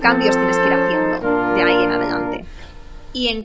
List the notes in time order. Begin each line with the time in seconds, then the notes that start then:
0.00 F3 C4 A4 C5
0.58 C#4
0.89 D#4
1.20 A#2 D4 F4 A#4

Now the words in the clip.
cambios tienes que ir haciendo de ahí en adelante. Y en